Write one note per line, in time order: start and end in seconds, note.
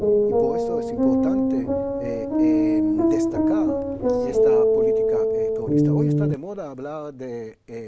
0.00 0.31 G#3
0.31 0.97 A#3
0.97 1.63 C4
1.66 2.30 C#4
2.30 2.97 D#4
2.98 3.31 E4
3.34 3.65 D#4
3.65 3.99 C#4
4.02 4.32 B3
4.32 5.65 A3
5.67 6.34 D3